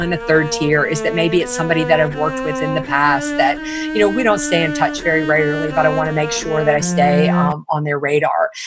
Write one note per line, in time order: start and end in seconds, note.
0.01 0.72 A#3
0.72 1.40 A3
1.40 2.11 B3
2.13 2.84 C4
2.86 3.55 D4
3.55 4.27 D#4
4.27 4.98 D4
5.02 5.36 D#4
5.36 5.70 D4
5.70 6.06 C4
6.06 6.41 A#3
6.43 6.79 A3
6.80 7.51 F3